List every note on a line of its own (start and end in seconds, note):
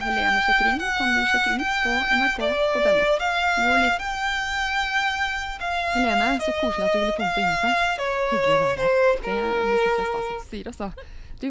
0.00 0.79 G5
0.79 1.58 F#5
1.58 2.38 G5
2.40 3.19 D5
3.19 3.99 F5
3.99 5.59 G5
5.60 6.39 F5
6.39 7.19 D#5
7.19 7.98 F5
7.98 8.76 C#5
8.76 9.16 C5
9.23 10.43 A#4